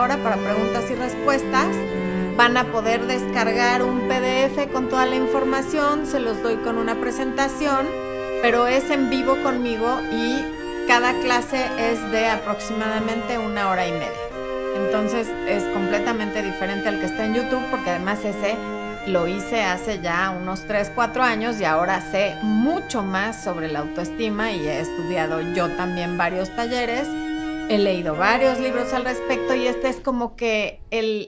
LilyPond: <<
  \new Staff \with { instrumentName = "violin" } { \time 4/4 \tempo 4 = 64 d''4 c''2 b'4~ | b'4 a'4 g'2~ | g'16 dis''4 f''4 g''4 ais''8.~ | ais''16 gis''8 g''8 f''2 dis''8.~ |
dis''16 f''4 g''2 f''8.~ | f''4~ f''16 g''2~ g''8.~ | g''2 ais''4 gis''4 | fis''2 f''8 dis''8 cis''4 | }
  \new Staff \with { instrumentName = "violin" } { \time 4/4 b'4 a'2 g'4~ | g'4 f'4~ f'16 e'4.~ e'16~ | e'16 c''4 ais'2~ ais'8.~ | ais'16 dis''2 d''4 c''8.~ |
c''16 ais'2 c''4.~ c''16~ | c''16 ais'2.~ ais'8.~ | ais'1~ | ais'2 c''4 ais'4 | }
  \new Staff \with { instrumentName = "viola" } { \time 4/4 g'4 e'4 d'2~ | d'4 c'2.~ | c'16 g'4 f'4 dis'4 f'8.~ | f'16 dis'4 c''4 ais'4 g'8.~ |
g'16 f'4 dis'2~ dis'8.~ | dis'16 d'4 dis'2~ dis'8.~ | dis'2 f'2 | dis'2 c'4 f'4 | }
  \new Staff \with { instrumentName = "cello" } { \time 4/4 g4 a8 g8 fis8 d8 g4~ | g4 a8. ais16 c'2~ | c'4~ c'16 d'4 dis'4 d'8.~ | d'16 c'8 ais8 gis4 ais4 c'8.~ |
c'16 d'4 dis'4 c'4 gis8.~ | gis16 ais4 dis2~ dis8.~ | dis4 dis'4 d'2 | dis'2 a4 ais4 | }
>>